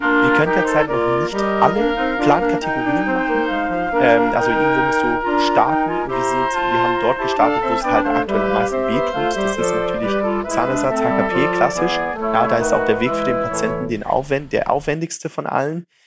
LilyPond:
<<
  \new Staff \with { instrumentName = "flute" } { \time 4/4 \tempo 4 = 138 ais'4. c''8 d''4 dis''4 | f''2 g''2 | f''2 g''2 | ais''4 g''8 gis''8 ais''4 a''4 |
ais''8 a''4. g''8 f''8 e''8 f''8 | e''4 f''8 e''8 d''2 | e''2 d''2 | cis''4 b'2 cis''4 | }
  \new Staff \with { instrumentName = "oboe" } { \time 4/4 f'4 g'8 a'8 ais'2~ | ais'2. c''4~ | c''4 ais'2.~ | ais'2 c''2~ |
c''4 f''8 e''8 d''8 c''8 b'4 | c''2. b'8 a'8 | b'4 a'2 gis'4 | e'4 fis'4 e'2 | }
  \new Staff \with { instrumentName = "clarinet" } { \time 4/4 d'4 dis'4 f'4 g'4 | d'8 dis'8 f'8 d'8 dis'2~ | dis'4 d'4 dis'2 | f'4 dis'8 f'8 g'4 f'4~ |
f'8 g'8 a'4 d'4 g'4~ | g'4 f'8 g'8 a'4 g'8 f'8 | e'8 d'8 c'4 f'4 b4 | a2 gis4 e4 | }
  \new Staff \with { instrumentName = "bassoon" } { \time 4/4 ais4 dis4 ais4 g4 | ais8 c'8 d'8 ais8 dis'8 d'8 c'8 ais8 | gis8 f8 ais4 dis2 | d'4 dis'4 e'4 f'4~ |
f'8 e'8 d'8 c'8 b8 a8 g4 | c'8 b8 a8 g8 f4 g4 | gis4 a8 g8 f4 e4 | a4 dis4 e4 a,4 | }
>>